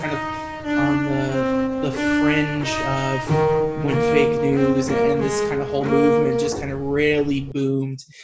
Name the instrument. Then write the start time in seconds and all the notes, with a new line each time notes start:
double bass
0.00 D#4
0.64 D4
1.29 C4
1.96 D4
2.62 D#4
3.29 D#3
3.92 A#3
4.55 C4
4.89 A#3
5.20 G#3
5.87 A#3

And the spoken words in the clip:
kind of on the the fringe of when fake news and, and, this kind of whole movement just kind of really boomed.